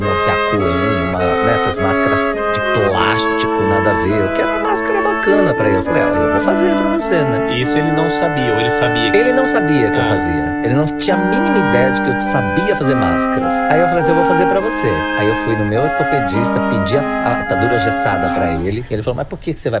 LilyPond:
<<
  \new Staff \with { instrumentName = "flute" } { \time 4/4 \tempo 4 = 103 dis''4 e''4 fis''4 e''4 | dis''4 cis''2 e''4 | cis''4 a'4 d''4 e''4~ | e''4 fis''2.~ |
fis''2. g''4~ | g''2 dis''4 f''4 | g''4 gis''2 f''4 | dis''2 f''2 | }
  \new Staff \with { instrumentName = "oboe" } { \time 4/4 c''4 cis''4 dis''4 cis''4 | c''4 cis''4 a'4 b'4 | a'2 gis'8 a'8 b'4 | a'1~ |
a'2. ais'4~ | ais'4 b'4 g'4 gis'4 | ais'4 c''2 gis'4 | ais'4 gis'2. | }
  \new Staff \with { instrumentName = "clarinet" } { \time 4/4 gis'2 a'4 gis'4~ | gis'8 fis'8 e'2.~ | e'4 fis'8 e'8 d'2 | cis'4 d'2.~ |
d'1~ | d'2 c'2 | cis'4 dis'2 cis'4~ | cis'4 c'4 cis'4 c'4 | }
  \new Staff \with { instrumentName = "bassoon" } { \time 4/4 gis4 cis'4 c'4 cis'4 | gis4 a2 gis4 | a4 d'8 cis'8 b8 a8 g4 | a4 d2.~ |
d2. g4~ | g2 c'2 | ais4 gis2 cis'4 | g4 gis4 cis2 | }
>>